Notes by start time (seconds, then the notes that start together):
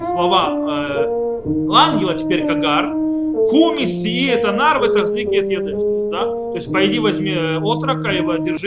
0.00 F4
0.44 D4
0.95 A#3
1.45 D#3
1.90 D#4
2.39 D4
2.86 D#4
3.33 A3
3.80 F3
4.27 A#3
4.77 G#3
5.25 G3
5.71 G#3
6.17 A#3
6.66 D#3
8.10 D#4